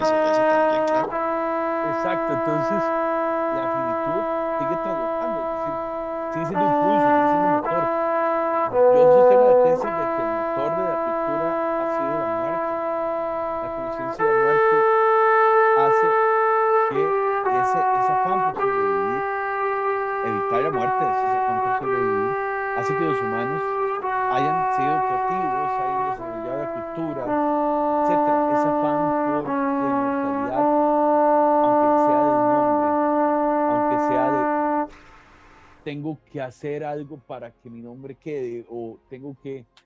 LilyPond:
\new Staff \with { instrumentName = "trombone" } { \time 4/4 \tempo 4 = 55 dis'4 e'2.~ | e'2 d'4 e'4 | b4 e'2.~ | e'4 a'2~ a'8 g'8 |
fis'4 g'2 fis'4 | g'2 fis'2 | e'4 d'2 cis'4 | d'1 | }